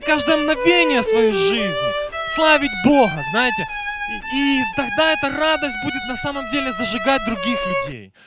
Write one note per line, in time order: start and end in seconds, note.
0.01 0.54 D5
0.54 1.05 B4
1.05 1.30 A4
1.30 1.56 G4
1.56 2.08 D5
2.11 2.63 E5
2.63 2.89 F#5
2.91 3.17 G5
3.17 3.68 A5
3.68 4.21 G#5
4.22 4.73 A5
4.73 5.25 G#5
5.27 6.32 F#5
6.34 7.35 E5
7.35 7.87 C#5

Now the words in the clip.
каждое мгновение своей жизни. Славить Бога, знаете. И, тогда эта радость будет на самом деле зажигать других людей.